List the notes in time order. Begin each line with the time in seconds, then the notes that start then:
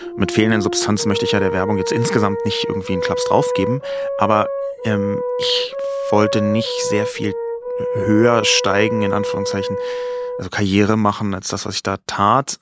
0.00 F4
0.95 A#4
2.84 B4
3.80 C#5
4.77 B4
5.69 C#5
6.65 B4
7.14 A#4
7.61 B4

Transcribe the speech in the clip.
Mit fehlenden Substanz möchte ich ja der Werbung jetzt insgesamt nicht irgendwie einen Klaps draufgeben, aber ähm, ich wollte nicht sehr viel höher steigen, in Anführungszeichen, also Karriere machen, als das, was ich da tat.